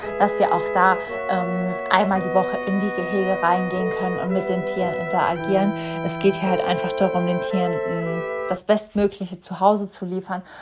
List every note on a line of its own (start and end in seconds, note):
0.00 1.05 G#3
0.00 1.07 G#4
0.00 1.08 B4
0.00 2.14 E5
1.05 2.12 A#3
1.05 4.29 F#4
1.05 2.15 C#5
2.12 3.73 B3
2.12 6.42 B4
2.12 4.28 D#5
3.75 4.26 A3
4.26 4.80 G3
4.26 5.35 B3
4.26 5.35 E5
4.83 5.36 F#3
5.35 6.43 E3
5.35 7.49 E4
5.35 7.50 G5
6.42 8.57 A3
6.42 8.02 C5
7.49 8.02 A4
7.49 8.57 E5
8.02 8.57 G4
8.02 8.55 B4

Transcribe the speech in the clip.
dass wir auch da ähm, einmal die Woche in die Gehege reingehen können und mit den Tieren interagieren. Es geht hier halt einfach darum, den Tieren mm, das bestmögliche Zuhause zu liefern.